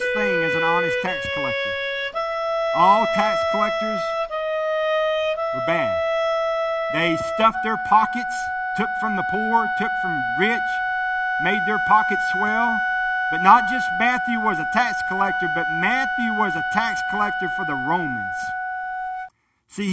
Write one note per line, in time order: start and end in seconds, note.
0.00 1.06 B4
1.06 2.13 C#5
2.13 4.28 E5
4.29 5.36 D#5
5.36 7.50 E5
7.51 19.29 F#5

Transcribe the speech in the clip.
thing as an honest tax collector. All tax collectors were bad. They stuffed their pockets, took from the poor, took from rich, made their pockets swell. But not just Matthew was a tax collector, but Matthew was a tax collector for the Romans. See,